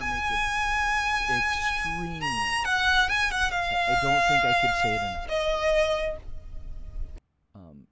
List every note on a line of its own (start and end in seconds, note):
0.00 2.20 G#5
2.20 2.64 A#5
2.65 3.09 F#5
3.09 3.31 G#5
3.31 3.51 F#5
3.51 5.27 F5
5.28 6.16 D#5